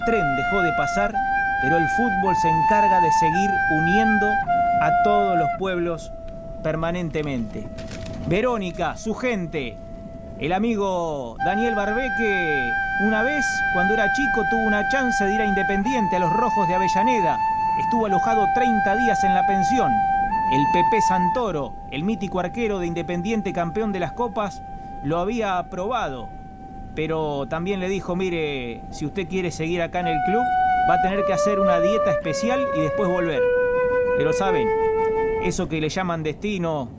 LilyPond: \new Staff \with { instrumentName = "flute" } { \time 4/4 \tempo 4 = 54 f''4 g''4 a''4 g''4 | f''4 e''2.~ | e''2~ e''16 g''4.~ g''16~ | g''2~ g''16 a''4.~ a''16~ |
a''16 g''2 a''4 g''8.~ | g''1~ | g''2. fis''4 | d''4 cis''4 b'4 a'4 | }